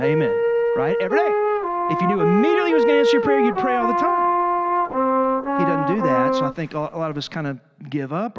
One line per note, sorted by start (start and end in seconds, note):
0.00 1.09 A#4
1.09 1.62 G#4
1.62 2.17 F4
2.18 2.70 G#4
2.70 3.24 A#4
3.24 3.51 G#4
3.55 3.81 F#4
3.81 4.90 F4
4.92 5.42 C4
5.42 5.97 C#4
5.99 6.53 C4